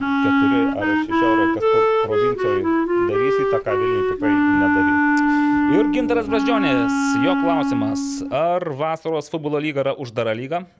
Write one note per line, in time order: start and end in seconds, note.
0.00 0.77 C#4
0.78 1.04 D#4
1.07 1.57 E4
1.57 2.08 A4
2.08 2.35 G#4
2.35 2.60 F#4
2.60 2.86 E4
2.86 3.10 F4
3.10 3.62 G4
3.66 4.17 F#4
4.17 6.24 D4
6.24 8.32 C#4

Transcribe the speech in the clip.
keturi ar šeši eurai, kas pro, provincijoje darys įtaką, Vilniui tikrai nedarys. Ir Gintaras Brazdžionės, jo klausimas, ar vasaros futbolo lyga yra uždara lyga,